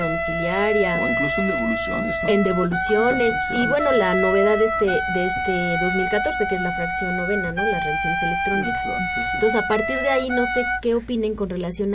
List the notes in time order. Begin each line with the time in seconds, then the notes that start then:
0.00 E5
2.71 F#5
3.78 E5
4.86 F#5
7.56 G5
8.62 F#5
9.70 E5
10.28 F#5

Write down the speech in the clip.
domiciliaria. O incluso en devoluciones en devoluciones. Y bueno la novedad de este de este 2014 que es la fracción novena no las revisiones electrónicas. Entonces a partir de ahí no sé qué opinen con relación